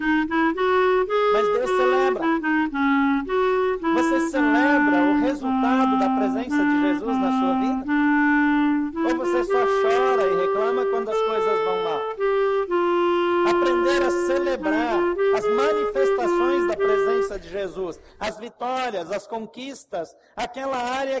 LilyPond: \new Staff \with { instrumentName = "clarinet" } { \time 4/4 \tempo 4 = 111 dis'8 e'8 fis'4 gis'4 fis'4 | e'8 dis'8 cis'4 fis'4 e'4 | d'2 c'2 | d'4 c'4. d'4.~ |
d'8 e'8 f'8 g'2~ g'8~ | g'8 a'2 g'4 f'8~ | f'2. dis'8 f'8 | g'8 gis'4 g'8 f'4 g'4 | }